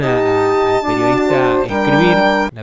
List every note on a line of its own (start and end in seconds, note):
0.00 0.82 D#4
0.00 0.83 G4
0.00 0.82 D#5
0.00 1.68 A5
0.82 1.65 D4
0.82 1.68 F#4
0.82 1.24 D5
1.27 1.67 C5
1.67 2.49 G3
1.67 2.49 D4
1.67 2.49 A#4
1.67 2.49 G5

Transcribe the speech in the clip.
al periodista escribir la